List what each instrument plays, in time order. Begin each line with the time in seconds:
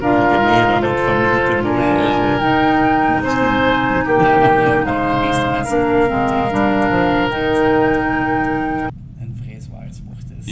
0.00 bassoon D4, clarinet F4, oboe A#4, flute F5
0.41 bassoon D#4
0.81 bassoon F4, oboe A4, flute C5
1.62 bassoon D4, oboe A#4, flute G#5
2.39 clarinet D#4, bassoon D#4, flute G5
3.23 bassoon C4, oboe C5, flute G#5
4.04 bassoon A#3, oboe G4, flute G5
4.84 bassoon G#3, oboe C5, flute F5
5.64 bassoon A#3, clarinet D4, oboe A#4
6.06 bassoon G#3, clarinet C4
6.50 bassoon G3, clarinet D4
6.89 bassoon F3
7.29 bassoon D#3, clarinet D#4, flute G5